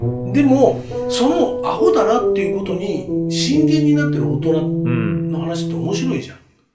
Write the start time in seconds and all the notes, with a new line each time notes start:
0.00 B2
0.90 B3
1.76 A3
2.19 G3
2.66 F#3
3.07 E3
3.54 D3
4.40 E3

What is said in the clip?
うん。でも、そのアホだなっていうことに真剣になってる大人うん。の話って面白いじゃん。